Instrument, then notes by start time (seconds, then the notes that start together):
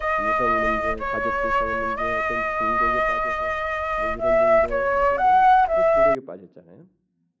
flute
0.00 D#5
0.99 C#5
1.96 D#5
4.18 E5
4.69 C#5
5.17 F#5
5.67 E5